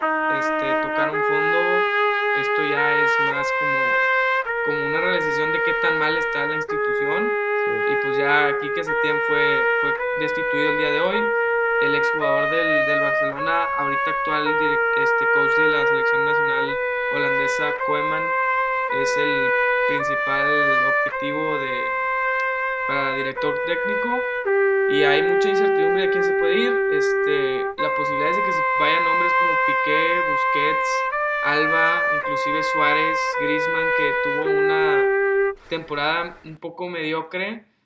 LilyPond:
\new Staff \with { instrumentName = "trumpet" } { \time 4/4 \tempo 4 = 54 dis'4 gis'4. ais'8 c''4 | ais'2 gis'2 | ais'4 b'4 ais'4 dis''4 | cis''4 ais'2 b'4 |
c''4 b'4 d''4 c''4~ | c''4 b'4 g'2~ | g'4 c''2. | d''4 c''4 b'4 g'4 | }